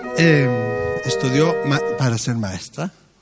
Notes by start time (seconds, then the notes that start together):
0.00 B3 F#4 D#5
0.52 G#4
1.02 G3 A#3 A#4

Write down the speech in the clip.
eh, estudió para ser maestra.